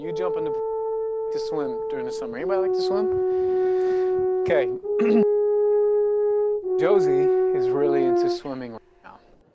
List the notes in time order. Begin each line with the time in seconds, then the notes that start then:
0.00 A4
2.40 F#4
4.83 G#4
6.63 F#4
7.80 F4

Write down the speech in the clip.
you jump into to swim during the summer, anybody like to swim? Okay, Josie is really into swimming right now.